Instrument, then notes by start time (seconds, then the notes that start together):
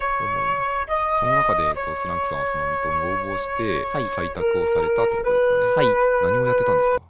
flute
0.00 C#5
0.87 D#5
1.75 C#5
4.38 A#4
5.24 B4